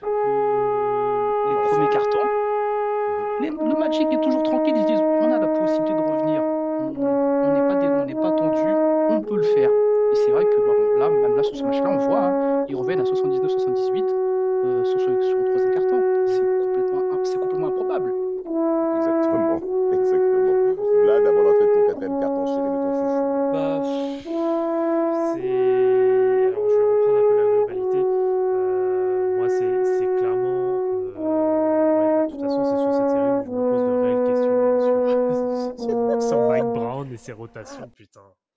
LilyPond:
\new Staff \with { instrumentName = "horn" } { \time 4/4 \tempo 4 = 52 gis'2. dis'4~ | dis'2 cis'4 dis'4 | gis'2 cis'4 fis'4~ | fis'1 |
e'4 fis'4 gis'4 cis'4~ | cis'4 e'4 fis'4 gis'4 | fis'2. dis'4 | cis'4 b2 ais4 | }